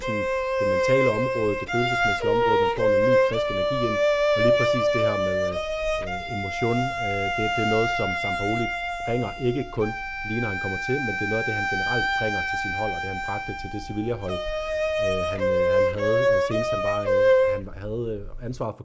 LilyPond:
\new Staff \with { instrumentName = "violin" } { \time 4/4 \tempo 4 = 109 c''2. f''4 | ais'4 c''4 d''2~ | d''2 dis''4 f''4~ | f''1~ |
f''4.~ f''16 g''2~ g''16~ | g''1~ | g''2 dis''2 | c''4 cis''4 dis''4 c''4 | }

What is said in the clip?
sådan det mentale område, det følelsesmæssige område, man får noget ny, frisk energi ind, og lige præcis det her med øh, emotion, øh, det, det er noget, som Sampaoli bringer ikke kun lige når han kommer til, men det er noget af det, han generelt bringer til sin hold, og det han bragte til det Sevilla-hold, øh, han, øh, han havde øh, senest han var øh, han havde øh, ansvaret for